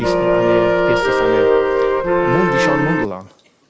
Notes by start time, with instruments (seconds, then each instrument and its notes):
0.00 bassoon F3, clarinet F4, oboe A#4, flute D5
1.01 bassoon D#3, clarinet G4, flute C5
2.03 bassoon F3, clarinet F4, oboe A4
2.57 clarinet D#4